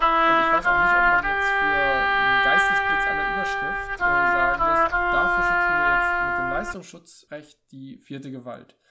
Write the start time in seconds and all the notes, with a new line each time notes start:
0.00 E4
0.63 F4
1.22 G4
3.99 F4
4.58 E4
4.90 F4